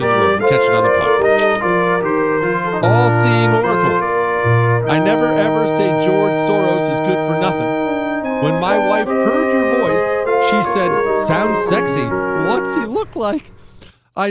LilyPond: <<
  \new Staff \with { instrumentName = "trumpet" } { \time 4/4 \tempo 4 = 149 d''4 f''4 d''4 dis''4 | d''4 c''2 ais'4~ | ais'4 c''4 d''2 | g''1~ |
g''1~ | g''8 gis''4 g''4 dis''4.~ | dis''4. f''4 cis''4. | c''4 cis''4 ais'2 | }
  \new Staff \with { instrumentName = "horn" } { \time 4/4 ais'4 c''4. ais'4 a'8 | ais'2~ ais'8 a'8 f'4~ | f'4 a'4 ais'2~ | ais'1~ |
ais'1~ | ais'8 c''4 d''4 c''4.~ | c''2~ c''8 ais'4. | gis'2 fis'2 | }
  \new Staff \with { instrumentName = "trombone" } { \time 4/4 g'4 f'2 dis'4 | f'4 g'4 f'8. dis'16 d'4~ | d'4 f'2. | dis'1~ |
dis'1~ | dis'4. d'4 g'4.~ | g'8 gis'4 f'2 dis'8~ | dis'4 cis'2. | }
  \new Staff \with { instrumentName = "tuba" } { \time 4/4 g4 a4 ais8 a8 g4 | f4 dis4 f4 ais,4~ | ais,4 f4 ais4 ais,4 | dis1~ |
dis2~ dis8 dis'4 d'8~ | d'8 c'4 b4 c'4.~ | c'8 gis4 a4 ais8 gis8 g8 | gis8 fis8 f8 cis8 fis2 | }
>>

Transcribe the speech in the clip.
in the world. You can catch it on the podcast. All seeing Oracle. I never ever say George Soros is good for nothing. When my wife heard your voice, she said, Sounds sexy. What's he look like? I